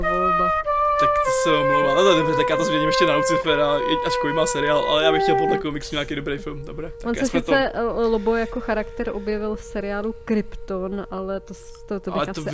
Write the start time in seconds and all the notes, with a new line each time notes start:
0.01 D#5
0.64 D5
1.24 C5
2.18 B4
2.49 C5
3.45 B4
4.99 G4
5.61 A#4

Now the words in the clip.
volba. Tak to se omlouvám. No to je dobře, tak já to změním ještě na Lucifera, ačkoliv má seriál, ale já bych chtěl podle komiksu nějaký dobrý film. Dobré. On Tak se jsme sice to... Lobo jako charakter objevil v seriálu Krypton, ale to, to, to bych Ale to asi